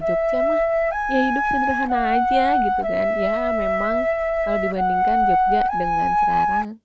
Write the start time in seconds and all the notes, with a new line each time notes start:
0.00 E5
0.91 G#5
1.87 F#5
2.82 E5
4.75 F#5
5.68 G#5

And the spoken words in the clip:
Jogja mah ya hidup sederhana aja gitu kan. Ya memang kalau dibandingkan Jogja dengan sekarang